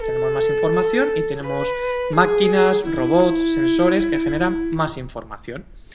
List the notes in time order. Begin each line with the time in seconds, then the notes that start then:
0.00 A4
1.43 B4
2.13 G#4
2.83 E4